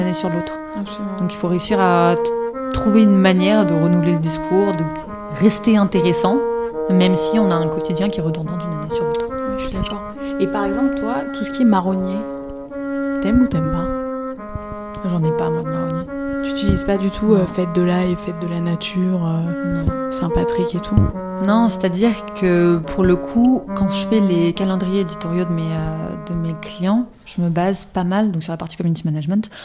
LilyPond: \new Staff \with { instrumentName = "bassoon" } { \time 4/4 \tempo 4 = 71 dis'4 gis4 ais4 c'4 | d'4 dis'4 gis4 ais4 | dis2 gis8 ais8 c'8 gis8 | cis'2 cis4 cis'4 |
c'4 gis4 ais8 c'8 cis'4 | gis2. cis'8 c'8 | ais8 gis8 fis4 gis4 cis4 | g4 gis2. | }